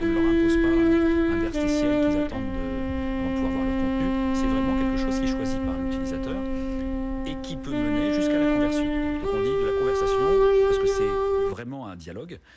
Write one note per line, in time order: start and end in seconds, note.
0.00 1.52 E4
1.52 2.29 D4
2.31 7.70 C4
7.70 9.23 D4
9.23 11.53 G4